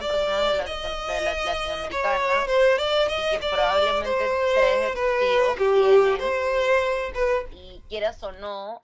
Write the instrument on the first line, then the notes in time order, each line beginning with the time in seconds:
violin
0.00 D5
0.66 D#5
1.91 C#5
2.47 C5
2.78 D5
3.08 D#5
3.41 D5
4.04 C5
4.95 B4
5.58 G4
6.19 C5
7.14 B4